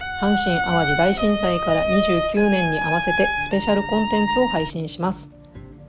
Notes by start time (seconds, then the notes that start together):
0.00 F#5
1.17 D#5
2.36 G#5
3.51 A#5